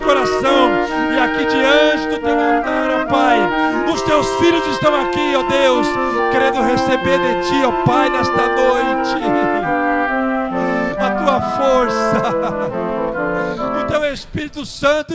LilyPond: <<
  \new Staff \with { instrumentName = "flute" } { \time 4/4 \tempo 4 = 137 dis''4 f''4 g''2~ | g''4 f''4 dis''4 f''4 | g''8 gis''8 ais''2 a''4~ | a''2 g''2 |
a''2. g''4~ | g''4 f''2 e''4 | d''2 e''4 c''4 | b'4 a'4 b'4 d''4 | }
  \new Staff \with { instrumentName = "oboe" } { \time 4/4 ais'1~ | ais'4. gis'8 g'8 c''8 ais'4~ | ais'4 c''2.~ | c''4 d''2 c''4~ |
c''2 d''2 | c''8 ais'8 a'4 g'2 | a'4 g'8 f'8 e'2~ | e'8 d'8 c'4 f'4 e'4 | }
  \new Staff \with { instrumentName = "clarinet" } { \time 4/4 fis'4 f'4 dis'2~ | dis'4 d'4 dis'4 ais8 f'8 | dis'8 f'8 g'2 f'4~ | f'2. e'4 |
f'1 | e'4 f'4 d'4 c'4~ | c'4 b2 a4 | gis4 a4 f4 a4 | }
  \new Staff \with { instrumentName = "bassoon" } { \time 4/4 dis'4 d'4 dis'4 dis4~ | dis4 ais4 c'4 d'4 | dis'4 e'2 f'4~ | f'8 e'8 d'8 c'8 ais4 c'4 |
f4 f'8 e'8 d'8 c'8 ais4 | c'4 d'4 b4 c'4 | f4 g4 gis4 a4 | e4 f8 e8 d4 c4 | }
>>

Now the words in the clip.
coração. E aqui diante do teu altar, ó Pai, os teus filhos estão aqui, ó Deus, querendo receber de Ti, ó Pai, nesta noite, a tua força o teu Espírito Santo